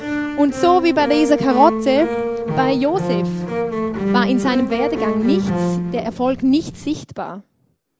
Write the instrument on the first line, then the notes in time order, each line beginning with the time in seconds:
double bass
0.00 D4
0.50 C4
1.01 A#3
1.49 A3
2.00 A#3
2.48 D#3
2.97 F3
3.47 A#3
3.71 A3
3.96 G3
4.46 C4
4.69 A#3
4.97 A3
5.22 G3
5.47 F3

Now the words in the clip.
Und so wie bei dieser Karotte, bei Josef war in seinem Werdegang nicht, der Erfolg nicht sichtbar.